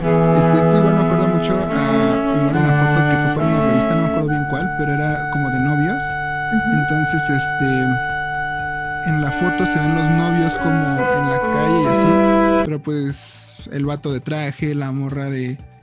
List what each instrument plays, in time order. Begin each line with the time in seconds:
0.00 double bass E3, viola B3, saxophone G#4, clarinet E5
1.67 double bass A3, viola C#4, saxophone A4
2.52 double bass D3, viola D4, clarinet F#5
3.38 double bass A3, viola C#4, clarinet E5
4.24 double bass D3, viola D4, clarinet F#5
9.27 double bass D4
10.55 double bass C#4
10.96 double bass B3, saxophone B4
11.42 double bass A3
11.83 double bass G3, viola E4, clarinet E5